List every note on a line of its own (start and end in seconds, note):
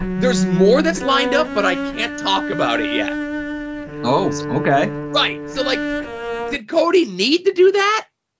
0.00 0.95 F#3
0.99 1.45 B3
1.45 1.94 C#4
1.94 3.86 D4
3.86 5.56 D3
5.56 6.03 D4
6.03 6.52 A#3